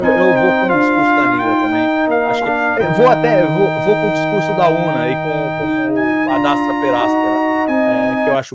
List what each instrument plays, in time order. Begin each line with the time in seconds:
0.00 tuba C4, trombone D#4, horn C5, trumpet G#5
0.36 trumpet G5
0.68 tuba D4, trombone F4, trumpet F5
1.04 horn A#4
1.38 tuba D#4, trumpet G5
1.70 trombone D#4
2.07 tuba A#3, trumpet F5
2.44 trombone D4
2.79 tuba D#3, trombone D#4, trumpet G5
5.59 tuba D#4
5.94 trumpet G#5
6.28 tuba D4, trombone F4, trumpet A#5
6.97 tuba D#4, trombone F#4, horn D#5
7.67 tuba C4, trombone D#4, trumpet G#5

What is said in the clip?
Eu, eu, vou com o discurso da Nira também. Acho que. É, vou até, vou, vou com o discurso da Una e com, com o Adastra Peráspera. É, que eu acho